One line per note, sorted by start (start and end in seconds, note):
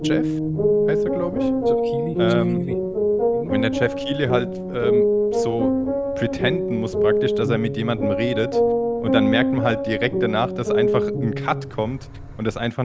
0.00 0.53 D#3
0.57 1.07 G#3
1.07 1.33 C#4
1.35 1.61 C4
1.61 2.14 A#3
2.14 2.67 F3
2.69 2.94 F#3
2.94 3.18 G#3
3.18 3.45 A#3
3.49 3.72 C4
3.72 4.25 C#4
4.27 4.80 F#3
4.81 5.32 G#3
5.32 5.58 A#3
5.58 5.85 C4
5.85 6.38 C#4
6.39 6.92 F#3
6.93 7.44 G#3
7.44 7.97 C#3
7.99 8.51 C#4
8.51 9.05 A#3
9.05 9.57 C4
9.57 10.10 C#4
10.12 10.64 F#3
10.64 11.14 G#3
11.14 11.67 C#3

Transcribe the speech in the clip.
Jeff? Heißt er, glaube ich? Jeff Keighley. Ähm, Jeff Keighley. Wenn der Jeff Keighley halt ähm, so pretenden muss praktisch, dass er mit jemandem redet und dann merkt man halt direkt danach, dass einfach ein Cut kommt und das einfach